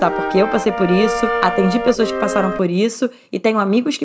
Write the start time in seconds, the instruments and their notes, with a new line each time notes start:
0.00 bassoon D#4, clarinet G4, oboe A#4, flute G5
0.32 clarinet A4, oboe C5
0.65 bassoon A#3, clarinet A#4, oboe D5, flute F5
1.96 bassoon C4, clarinet G4, oboe C5, flute D#5
2.25 clarinet G#4